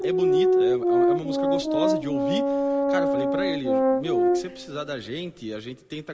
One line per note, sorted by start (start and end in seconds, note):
0.00 0.79 F#4
0.79 1.20 F4
1.22 1.62 C#4
1.62 2.00 D#4
2.00 3.62 C#4
3.62 4.03 C4
4.03 4.44 F4